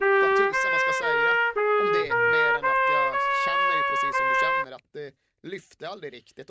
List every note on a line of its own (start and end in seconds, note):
0.00 0.52 G4
0.52 1.02 C5
1.02 1.54 A#4
1.55 2.07 G#4
2.09 2.61 A#4
2.62 3.12 C5
3.12 4.12 C#5
4.12 4.64 C5